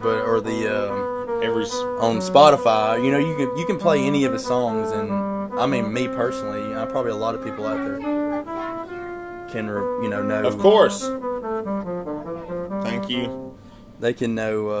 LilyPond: \new Staff \with { instrumentName = "bassoon" } { \time 4/4 \tempo 4 = 142 b4 b,4 b4 ais4 | b4 fis4 b2~ | b4 g4 c'8 b8 a4 | g4 b8 g8 c'2~ |
c'2 cis'4 d'4 | e'4 f'2 b4 | c'4 g4 c'8 b8 a8 g8 | f8 d8 e8 f8 g4 c4 | }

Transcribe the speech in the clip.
but or the um, every on Spotify. You know, you can you can play any of his songs, and I mean, me personally, I probably a lot of people out there can, re- you know, know. of course. Okay. Thank you. they can know